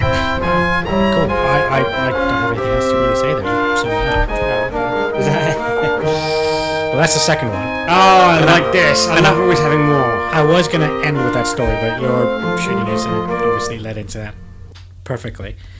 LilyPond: <<
  \new Staff \with { instrumentName = "oboe" } { \time 4/4 \tempo 4 = 140 g''4 gis''4 ais''4 gis''4 | g''4 f''4 e''2 | f''4 g''4 gis''4 f''4 | g''4 f''4 g''2~ |
g''4. gis''4 g''8 f''8 dis''8~ | dis''8 f''8 dis''8 d''2~ d''8~ | d''4 dis''4 f''4 g''4 | f''2 dis''4 d''4 | }
  \new Staff \with { instrumentName = "horn" } { \time 4/4 c''2 cis''4 c''4 | cis''8 c''4 ais'8 c''2 | ais'2 c''4 ais'4~ | ais'1~ |
ais'4. c''4 d''4 c''8~ | c''4. ais'2~ ais'8~ | ais'1 | c''4 a'8 ais'8 c''8 a'8 ais'4 | }
  \new Staff \with { instrumentName = "trombone" } { \time 4/4 e'4 f'4 e'4 f'4~ | f'8 e'8 f'4 g'2 | f'4 dis'8 d'8 dis'4 d'4 | dis'4. d'8 dis'2~ |
dis'2~ dis'8 d'4 g'8~ | g'8 f'2.~ f'8~ | f'4 g'4 f'4 dis'4 | c'4 f'2. | }
  \new Staff \with { instrumentName = "double bass" } { \time 4/4 c'4 f4 g4 gis4 | ais8 c'8 cis'4 c'2 | d'4 dis'4 gis4 ais8 gis8 | g8 gis8 ais4 dis2~ |
dis8 dis'4 c'4 b4 c'8 | ais8 a4 ais2~ ais8~ | ais4 c'4 d'4 dis'4 | a4 f8 g8 a8 f8 ais4 | }
>>